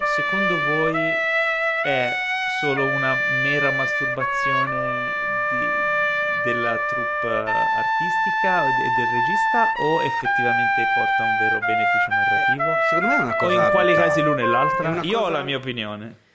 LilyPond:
\new Staff \with { instrumentName = "trumpet" } { \time 4/4 \tempo 4 = 129 d''2 e''2 | fis''2 d''2~ | d''4 cis''4 d''2~ | d''1 |
a''1~ | a''4 ais''4 g''2~ | g''4 f''4 g''4 e''4 | f''8 e''8 d''2 c''4 | }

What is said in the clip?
Secondo voi è solo una mera masturbazione di- della troupe artistica e del regista o effettivamente porta un vero beneficio narrativo? Eh, secondo me è una o cosa in a quali casi l'una e l'altra? Io ho cosa- la mia opinione.